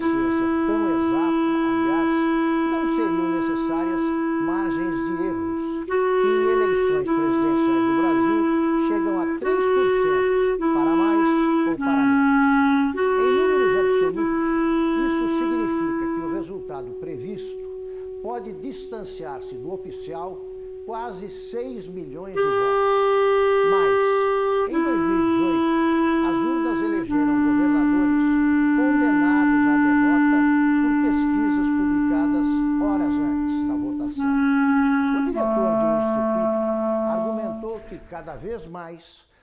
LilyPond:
\new Staff \with { instrumentName = "clarinet" } { \time 4/4 \tempo 4 = 51 e'1~ | e'4 fis'4 e'2 | fis'4 e'4 cis'4 fis'4 | e'2 fis'2~ |
fis'2. g'4~ | g'4 e'2 d'4~ | d'1~ | d'4 cis'4 a2 | }